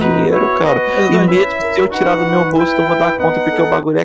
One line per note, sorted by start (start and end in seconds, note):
0.00 1.27 B3
0.00 0.31 D#4
0.00 0.64 F#4
0.00 0.30 B4
0.31 0.63 E4
0.31 0.64 C#5
0.64 1.28 F#4
0.64 1.59 B4
0.64 1.27 D#5
1.27 1.91 C#4
1.27 1.89 E4
1.27 1.91 E5
1.61 1.92 A#4
1.89 2.53 D#4
1.89 2.53 F#4
1.89 3.49 B4
1.89 2.55 F#5
2.53 3.17 E4
2.53 3.18 E4
2.53 3.19 G5
3.18 3.82 B3
3.18 3.82 D#4
3.18 3.83 F#5
3.49 3.81 A4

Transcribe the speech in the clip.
dinheiro, cara. E Exatamente. mesmo se eu tirar do meu bolso, não vou dar conta, porque o bagulho é